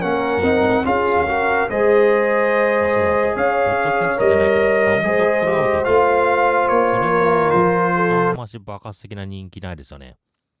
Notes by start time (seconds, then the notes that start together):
0.00 A#3 C#4 A#4 F#5
0.42 C4 D#4
0.85 C#4 F4 G#4 F5
1.27 F#4 A#4
1.69 G#3 G#4 C5 D#5
3.35 C#4 C#5 F5
4.16 G3 A#4 D#5
5.03 G#3 G#4 C5
5.45 G4
5.84 A3 F4 F5
6.68 A#3 C#5
7.09 A#4
7.50 F3 C5
7.95 A4